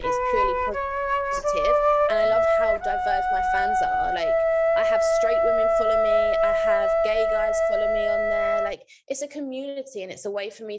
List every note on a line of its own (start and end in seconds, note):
0.02 0.72 B4
0.72 1.41 C#5
1.42 2.08 D5
2.08 2.77 E5
2.80 4.18 F#5
4.18 8.71 E5